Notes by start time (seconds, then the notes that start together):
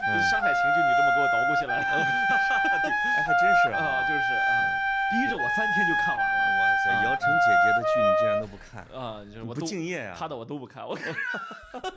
0.00 G5
0.41 F5
1.66 G5
2.88 G#5
3.27 F5
3.71 G5
5.36 G#5
6.16 G5
7.20 F5
7.80 D#5